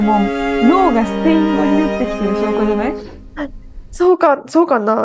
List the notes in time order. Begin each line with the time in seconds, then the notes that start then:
0.00 C#4 G#4 F5
1.00 G3 A#4 D#5
2.00 G#3 C4 G#4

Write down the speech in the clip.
もう脳がスペイン語になってきてる証拠じゃない？そうか、そうかな。